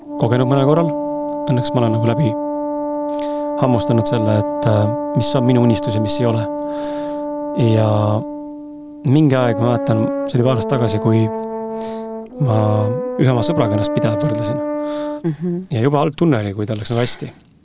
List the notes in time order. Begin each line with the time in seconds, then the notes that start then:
0.00 D4
9.34 C#4
10.32 A3
12.30 B3
13.27 D4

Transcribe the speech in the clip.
kogenud mõnel korral. Õnneks ma olen nagu läbi hammustanud selle, et äh, mis on minu unistus ja mis ei ole. ja mingi aeg, ma mäletan, see oli paar aastat tagasi, kui ma ühe oma sõbraga ennast pidevalt võrdlesin mm. -hmm. ja jube halb tunne oli, kui tal läks nagu hästi